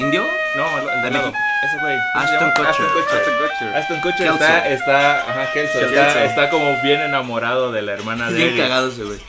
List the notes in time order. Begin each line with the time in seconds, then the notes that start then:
0.00 D#5
0.86 F5
1.10 F#5
1.33 G#5
1.76 F#5
2.21 F5
2.63 C#5
3.05 D5
3.49 G5
4.79 F5
5.27 D#5
6.13 F5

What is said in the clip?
indio? No, el, el de lado. México. Ese güey. ¿cómo se Ashton? Kutcher. Ashton Kutcher. Ashton Kutcher. Aston Kutcher Kelso. está, está, ajá, Kelso, Kelso. Está, está como bien enamorado de la hermana de bien cagado ese güey.